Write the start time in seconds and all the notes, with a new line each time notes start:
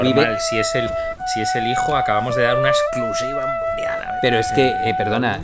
0.00 E5
1.17 F#5
2.29 D5
2.86 E5
4.03 F#5